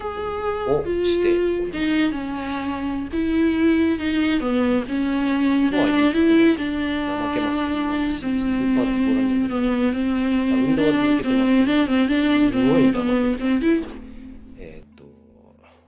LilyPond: \new Staff \with { instrumentName = "viola" } { \time 4/4 \tempo 4 = 139 gis'2 f'2 | dis'4 cis'2~ cis'16 e'8.~ | e'4~ e'16 dis'4 b4 cis'8.~ | cis'4~ cis'16 d'4 e'4 d'8.~ |
d'2. c'4~ | c'2 b4 c'4~ | c'4 d'4 c'4 d'8 c'8 | d'4 c'4 b4 c'8 e'8 | }